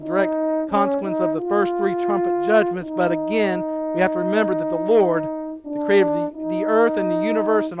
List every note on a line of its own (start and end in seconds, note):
0.00 0.68 D#4
0.68 1.01 C#4
1.01 1.37 D#4
1.37 2.78 F4
2.80 5.62 D#4
5.64 6.33 D4
6.33 7.72 D#4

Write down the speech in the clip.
direct consequence of the first three trumpet judgments, but again, we have to remember that the Lord, the creator of the, the earth and the universe and